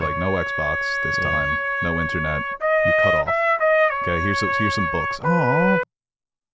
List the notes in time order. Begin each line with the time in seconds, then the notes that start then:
0.00 C#5
2.60 D#5
3.26 E5
3.59 D#5
3.89 C#5
5.23 B4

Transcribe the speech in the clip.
like, no Xbox this Yeah. time, no internet, you cut off. Okay, here's here's some books. Oh,